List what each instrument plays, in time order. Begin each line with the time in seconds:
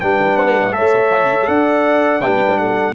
0.00 tuba G3, trombone D4, horn B4, trumpet G5
0.37 trumpet F#5
0.71 tuba A3, trombone A4, horn C#5, trumpet E5
1.47 tuba D4, horn D5, trumpet F#5
2.21 tuba G3, trombone D4, horn B4, trumpet G5
2.58 horn A4, trumpet F#5